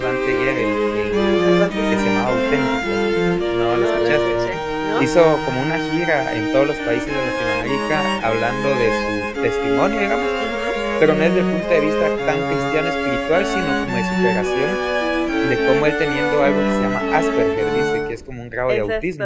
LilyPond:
<<
  \new Staff \with { instrumentName = "violin" } { \time 4/4 \tempo 4 = 106 c''2 d''4 dis''8 g''8 | f''2 d''2 | g''1~ | g''8 gis''4 ais''4 gis''4.~ |
gis''8 f''2. dis''8~ | dis''4. f''2 fis''8~ | fis''8 a''4 gis''4. g''4 | fis''4 e''2 fis''4 | }
  \new Staff \with { instrumentName = "violin" } { \time 4/4 g'4 gis'2 ais'4 | c''8 ais'8 a'4 ais'2~ | ais'1~ | ais'8 c''4 cis''4 c''4.~ |
c''8 gis'4 cis''2~ cis''8~ | cis''8 c''4 cis''2~ cis''8~ | cis''4. d''4. a'4~ | a'8 b'4. a'2 | }
  \new Staff \with { instrumentName = "viola" } { \time 4/4 dis'2 f'4 dis'8 d'8 | c'4 f'2. | dis'1~ | dis'1~ |
dis'8 cis'4 gis'4 ais'4.~ | ais'8 gis'2. cis'8~ | cis'8 fis'2 e'4 cis'8 | d'2 cis'4 a4 | }
  \new Staff \with { instrumentName = "cello" } { \time 4/4 c'8 ais8 gis4 g8 f8 g4 | a4 g8 f8 ais4 ais,4 | dis2. dis'4 | d'8 c'8 ais8 gis8 g8 gis4.~ |
gis8 cis'4. c'8 ais8 gis8 fis8~ | fis8 gis4 cis4 cis'4 a8 | gis8 fis4 b4. cis'8 a8 | d'8 b8 g4 a4 d4 | }
>>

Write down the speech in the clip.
Dante Gebel en ¿A cuál fuiste? que se llamaba Auténtico. ¿No lo no escuchaste? escuché, ¿no? Hizo como una gira en todos los países de Latinoamérica hablando de su testimonio, digamos, Ujú. Pero no desde el punto de vista tan cristiano espiritual, sino como de superación de cómo él teniendo algo que se llama Asperger, dice que es como un grado de autismo.